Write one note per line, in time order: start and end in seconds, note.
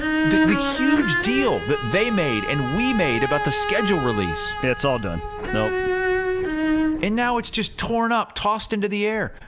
0.00 0.50 D#4
0.51 0.75 C#4
0.75 0.99 D#4
1.00 1.24 F4
1.24 1.47 G4
1.47 5.44 G#4
5.46 6.45 F#4
6.45 6.94 D#4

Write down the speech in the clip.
The, the huge deal that they made and we made about the schedule release. yeah, it's all done. Nope. And now it's just torn up, tossed into the air.